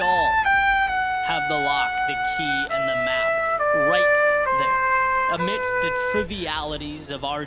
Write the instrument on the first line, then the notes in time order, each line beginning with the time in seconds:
trumpet
0.00 A5
0.45 G5
0.88 F#5
2.69 E5
3.59 D5
4.46 C5
5.38 B4